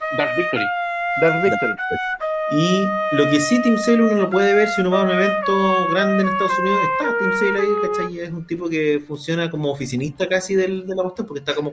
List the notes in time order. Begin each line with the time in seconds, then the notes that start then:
0.00 D#5
0.55 F5
1.77 F#5
2.20 D#5
4.31 F5
4.91 D#5
5.42 C#5
5.97 D#5
6.23 C#5
6.49 C5
7.03 A#4
7.57 G#4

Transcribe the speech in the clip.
Dark Victory. Dark Victory. Y lo que sí, Team Sale uno lo puede ver si uno va a un evento grande en Estados Unidos, está Team Sale ahí, ¿cachai? Es un tipo que funciona como oficinista casi del, de la cuestión, porque está como